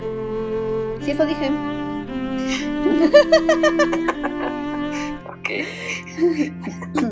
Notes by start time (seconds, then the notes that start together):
0.00 A3
1.00 D4
2.08 C4
2.59 D4
3.11 E4
4.13 D4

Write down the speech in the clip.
Sí, eso dije. ok.